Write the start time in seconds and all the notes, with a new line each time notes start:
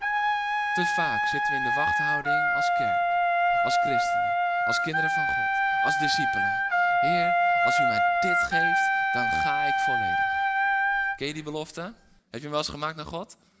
0.00 G#5
2.24 F5
4.92 G5
6.70 F5
8.50 G5